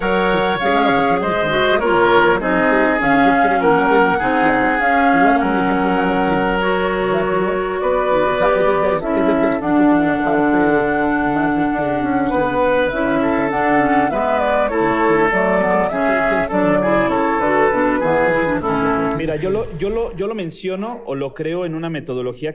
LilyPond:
<<
  \new Staff \with { instrumentName = "flute" } { \time 4/4 \tempo 4 = 100 fis''4 f''4 dis''4 cis''4 | dis''4 f''4 fis''2 | f''4 fis''2 cis''4~ | cis''4 d''2 e''4 |
fis''1~ | fis''4. e''4 fis''4 e''8 | d''8 cis''4 d''4 e''4 d''8~ | d''8 cis''8 b'2 a'4 | }
  \new Staff \with { instrumentName = "oboe" } { \time 4/4 cis''2 c''4 ais'4 | gis'2 ais'4 gis'4~ | gis'4 ais'2.~ | ais'4 b'2 a'4~ |
a'1~ | a'8 b'4. a'4. b'8~ | b'8 a'2 gis'4 a'8 | gis'8 a'4. gis'4 e'4 | }
  \new Staff \with { instrumentName = "clarinet" } { \time 4/4 ais'4 gis'4. fis'8 f'4 | dis'4 cis'2 dis'4 | cis'2. fis'4~ | fis'2 g'4 e'4 |
d'1~ | d'4. e'4 d'8 cis'8 b8~ | b8 e'4 a8 b8 cis'4 d'8 | e'4 fis'8 d'8 b8 e'16 d'16 cis'4 | }
  \new Staff \with { instrumentName = "bassoon" } { \time 4/4 fis4 cis'4 gis4 ais4 | c'4 cis'4 ais4 c'4 | cis'4 fis2.~ | fis4 b2 cis'4 |
d'4 d2~ d8 d'8 | cis'8 b4 cis'4 d'4 gis8~ | gis8 a4 fis4 cis4 fis8~ | fis8 cis8 d8 b,8 e4 a,4 | }
>>